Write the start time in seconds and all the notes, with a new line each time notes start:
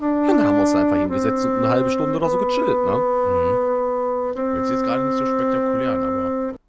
0.00 D4
1.09 C4
2.22 B3
4.34 C4